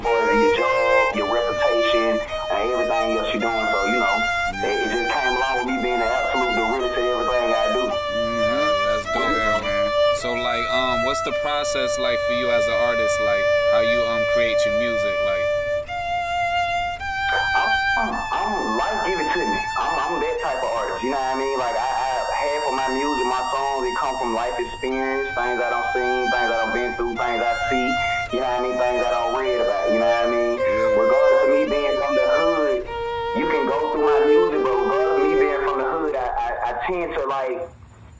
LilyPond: \new Staff \with { instrumentName = "violin" } { \time 4/4 \tempo 4 = 53 ais'8 c''8 d''4 dis''4 f''4 | g''4 f''4 dis''4 d''4 | e''8 d''8 e''4 d''2~ | d''2 f''4 g''4 |
a''2 ais''2~ | ais''2 g''2 | f''4 dis''4 d''4 c''4 | d''4 ais'4 a'8 g'4. | }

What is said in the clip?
For your job, your reputation, and everything else you're doing. So you know, it, it just came along with me being the absolute the realest at everything I do. Hell yeah, that's dope, Yeah, bro. man. So like, um, what's the process like for you as an artist? Like, how you um create your music? Like, I'm, I'm, life give it to me. I'm, I'm that type of artist. You know what I mean? Like I, I half of my music, my songs, they come from life experience, things I don't seen, things I don't been through, things I see. You know what I mean? Things I don't read about. You know what I mean? Yeah. Regardless of me being from the hood, you can go through my music, but regardless of me being from the hood, I, I, I tend to like.